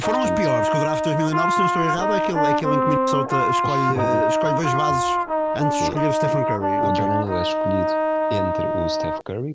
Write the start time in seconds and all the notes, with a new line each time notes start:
0.02 D#4
1.32 F4
1.99 D#4
2.33 D4
2.62 C4
3.29 F4
3.97 D#4
4.63 F4
5.28 D#4
5.59 D4
5.95 D#4
6.60 D4
7.26 D#4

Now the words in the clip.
foram os piores, que o draft 2009, se não estou errado, é aquele, é aquele em que Minnesota escolhe, escolhe dois bases antes de Sim. escolher o Stephen Curry. O Ok. Jordan Hill é escolhido entre o Steph Curry,